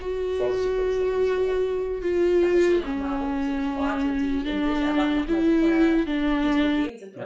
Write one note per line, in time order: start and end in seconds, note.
0.00 2.02 F#4
2.02 2.83 F4
2.83 4.44 C#4
4.44 5.26 D4
5.27 6.06 E4
6.06 6.87 D4